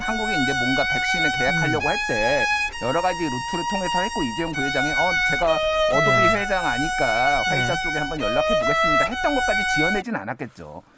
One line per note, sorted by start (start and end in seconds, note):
0.00 1.80 F#5
1.80 2.71 G#5
2.72 4.52 A#5
4.52 5.43 F#5
5.47 5.92 D#5
5.92 6.36 E5
6.36 8.18 F#5
8.20 8.62 D#5
8.62 9.08 E5
9.11 10.02 F#5